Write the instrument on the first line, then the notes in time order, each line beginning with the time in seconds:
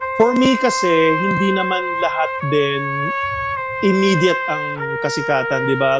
trumpet
0.00 C5
2.40 C#5
3.56 C5
4.78 A#4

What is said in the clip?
For me kasi, hindi naman lahat din immediate ang kasikatan, di ba?